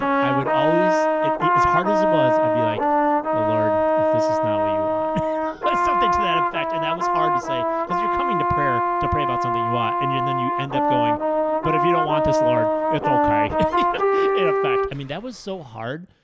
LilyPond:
\new Staff \with { instrumentName = "trombone" } { \time 4/4 \tempo 4 = 129 cis'4 dis'2 f'4 | dis'2 d'4 dis'4~ | dis'1 | f'2 e'4 f'4 |
e'4 f'2.~ | f'2. d'4 | dis'4 f'4 dis'2 | d'4 dis'8 f'8 g'2 | }